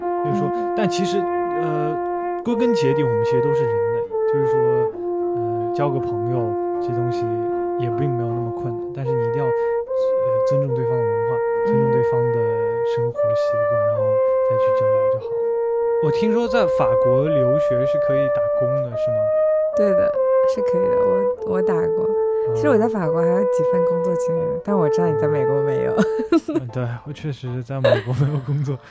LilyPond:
\new Staff \with { instrumentName = "horn" } { \time 4/4 \tempo 4 = 73 f'2. ais'4~ | ais'4 a'4 f'2~ | f'2. ais'4 | c''4 ais'2. |
d''4 c''4. ais'4. | c''4 d''2 dis''4 | d''8 c''8 b'4 a'2 | b'2 a'2 | }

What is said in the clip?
就是说，但其实，呃，归根结底，我们其实都是人类，就是说。呃，交个朋友这些东西也并没有那么困难，但是你一定要，呃，尊重对方的文化，尊重对方的生活习惯，然后再去交流就好。我听说在法国留学是可以打工的，是吗？对的，是可以的。我我打过，其实我在法国还有几份工作经历，但我知道你在美国没有。对我确实在美国没有工作。